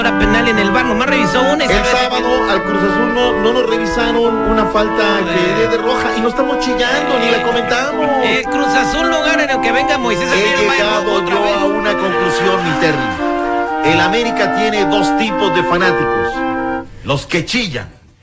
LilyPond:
<<
  \new Staff \with { instrumentName = "flute" } { \time 4/4 \tempo 4 = 114 b'4 cis''4 d''8 fis''8 e''4 | cis''4 d''4 b'2 | a'4 cis''4 e''4 fis''4~ | fis''4 e''2. |
g''4 e''4 g''4 a''4~ | a''2. g''4~ | g''4 f''4 g''4 f''4 | g''4 a''4 g''2 | }
  \new Staff \with { instrumentName = "oboe" } { \time 4/4 g'2 a'4 b'4 | a'2. gis'4 | e'4 a'4 b'4 cis''4 | b'4 gis'2 a'4 |
g'2 c''2~ | c''2 d''2 | c''4. ais'4. a'4 | ais'4 c''4 d''4 c''8 ais'8 | }
  \new Staff \with { instrumentName = "clarinet" } { \time 4/4 d'4 e'4 d'8 cis'8 b4 | e'4 d'4 fis'4 e'8 d'8 | cis'4 e'2. | dis'4 b2 c'4 |
d'4 c'8 d'8 e'4 f'4~ | f'1 | dis'4 f'4 dis'4 c'4 | d'4 dis'8 f'4. e'4 | }
  \new Staff \with { instrumentName = "bassoon" } { \time 4/4 g4 fis8 e8 fis4 gis4 | a4 fis4 d4 e4 | a,4 a4 gis4 a4 | b4 e2 a4 |
b4 c'4 c4 f4~ | f4 f'8 e'8 d'8 c'8 ais4 | c'4 d'4 dis'2 | d'4 c'4 ais4 c'4 | }
>>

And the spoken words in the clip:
era penal en el bar. Nomás revisó una y El sábado al Cruz Azul no, no nos revisaron una falta que de, de roja y no estamos chillando ni la comentamos. que El Cruz Azul no gana en que venga Moisés He el llegado yo vez. a una conclusión, mi Terry. El América tiene dos tipos de fanáticos. Los que chillan